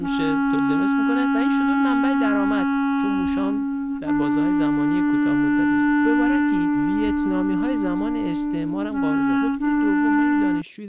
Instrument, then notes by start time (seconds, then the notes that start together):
clarinet
0.00 C#4
4.02 D4
8.89 C#4
9.58 D4